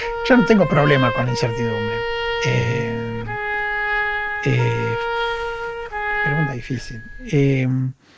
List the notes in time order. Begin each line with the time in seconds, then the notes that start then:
0.00 A#4
0.59 C5
1.26 A#4
3.26 G#4
4.57 A#4
5.91 G#4